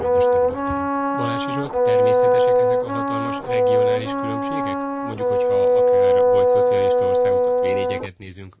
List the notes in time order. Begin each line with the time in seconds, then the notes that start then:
0.00 B3
0.52 C#4
1.71 B3
2.85 C#4
3.45 B3
4.02 C#4
5.15 B3